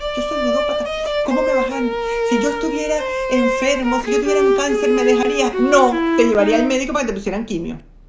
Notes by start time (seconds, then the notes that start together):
0.00 D5
0.85 D#5
1.05 D5
1.29 C5
1.70 A#4
2.97 C5
3.82 A#4
4.05 G#4
4.24 G4
4.67 G#4
5.53 F#4
5.91 E4
6.37 D#4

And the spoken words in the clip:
Yo soy ludópata. ¿Cómo me vas a.? Si yo estuviera enfermo, si yo tuviera un cáncer, ¿me dejarías? No, te llevaría al médico para que te pusieran quimio